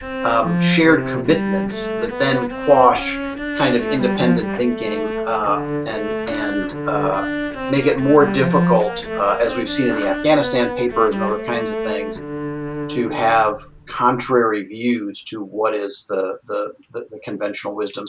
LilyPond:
\new Staff \with { instrumentName = "cello" } { \time 4/4 \tempo 4 = 143 c'4 f4 c4 g4 | a4 b4 c'4 cis'4 | d'4 a8 g8 f8 g8 a4~ | a4 d4 a4 d'4 |
d4 d'4 c'8 ais8 a8 g8 | f4 ais8 a8 ais8 c'8 d'4~ | d'8 b4. a8 g8 a4~ | a4 d2. | }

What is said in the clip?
um, shared commitments that then quash kind of independent thinking uh, and and uh, make it more difficult, uh, as we've seen in the Afghanistan papers and other kinds of things, to have contrary views to what is the, the, the, the conventional wisdom.